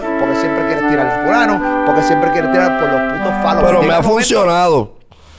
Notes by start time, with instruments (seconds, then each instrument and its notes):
0.00 bassoon C#4, clarinet E4, oboe A4, flute E5
0.78 bassoon D4, clarinet D4, flute F#5
1.56 bassoon B3, oboe G4, flute G5
2.37 clarinet C4, bassoon C4, flute E5
3.17 bassoon G3, clarinet B3, flute D5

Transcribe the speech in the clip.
Porque siempre quieres tirarle a fulano. Porque siempre quieres tirar por los putos falos. Pero me ha momento- funcionado.